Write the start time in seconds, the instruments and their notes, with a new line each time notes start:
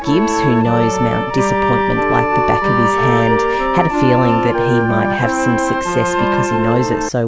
0.00 bassoon A3, clarinet E4, oboe C#5, flute A5
0.64 bassoon F#3, clarinet A4, oboe D5
1.28 clarinet G4, flute A#5
1.35 bassoon G3
1.94 bassoon D3, flute A5
2.27 clarinet F#4
2.60 bassoon G3, clarinet G4, flute A#5
2.95 bassoon A3
3.25 bassoon A#3
3.57 bassoon C4
3.89 bassoon D4, clarinet F4, flute A5
4.20 bassoon C4
4.52 bassoon A#3, flute G5
4.87 bassoon G3
5.19 bassoon C4, clarinet E4, oboe C5
5.83 bassoon F3, clarinet F4, flute A5
6.16 bassoon G3
6.48 bassoon A3
6.79 clarinet D#4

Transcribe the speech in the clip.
Gibbs, who knows Mount Disappointment like the back of his hand, and had a feeling that he might have some success because he knows it so